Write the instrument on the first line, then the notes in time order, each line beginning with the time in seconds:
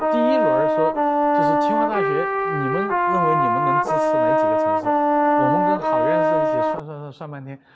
trombone
0.00 D#4
0.94 D4
1.93 G4
2.89 F4
3.87 D#4
4.83 D4
5.81 D#4